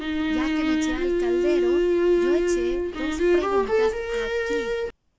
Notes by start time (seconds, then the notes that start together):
0.00 D#4
0.97 F4
2.94 D#4
3.19 F4
3.41 G4
3.68 A4
3.92 A#4